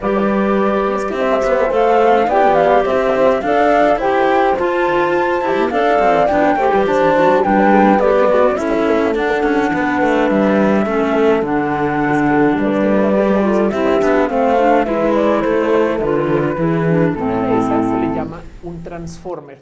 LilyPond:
<<
  \new Staff \with { instrumentName = "flute" } { \time 4/4 \tempo 4 = 105 d''2 e''4 f''4 | g''8 f''8 e''4 f''4 g''4 | a''2 f''4 g''4 | a''4 g''4 d''4 e''4 |
fis''2 e''2 | fis''2 d''2 | e''4 f''4 e''8 d''8 c''4 | b'2 a'2 | }
  \new Staff \with { instrumentName = "horn" } { \time 4/4 b'2 c''2 | d''4 c''4 d''4 c''4~ | c''2 d''4. c''16 b'16 | c''4 b'2 a'4~ |
a'4 b'2 a'4~ | a'2 b'4. a'8 | g'4 c''4 b'4 a'4~ | a'4 gis'4 e'2 | }
  \new Staff \with { instrumentName = "clarinet" } { \time 4/4 g'2. a'4 | g'2 a'4 g'4 | f'4. g'8 a'4 d'8 g'8~ | g'8 fis'8 d'4 g'8 fis'8 e'4 |
d'2. cis'4 | d'2. g'8 f'8 | e'8 d'8 c'8 d'8 e'2 | f'4 e'8 d'8 c'2 | }
  \new Staff \with { instrumentName = "cello" } { \time 4/4 g2 c'8 b8 a4 | b4 c'4 d'4 e'4 | f'4. e'8 d'8 c'8 b8 a16 g16 | d'4 g4 b4 cis'4 |
d'8 cis'8 b8 a8 g4 a4 | d2 g2 | c'8 b8 a4 gis4 a4 | d4 e4 a,2 | }
>>